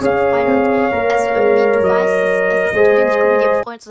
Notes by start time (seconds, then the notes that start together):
0.00 C#4 G#4 C#5 F5
0.45 C4
0.91 A#3 A#4
1.36 G#3
1.81 F#3 D#5
2.72 G#3 G#4 C5